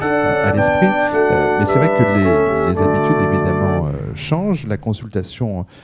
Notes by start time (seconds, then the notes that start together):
0.00 D4 A4 D5 F#5
0.28 C#4
0.55 B3 D4 G5
1.11 A3 F#4 F#5
1.64 G3 B4 E5
2.23 A3 C#4 A4
2.48 G4
2.73 D3 A3 F#4 D5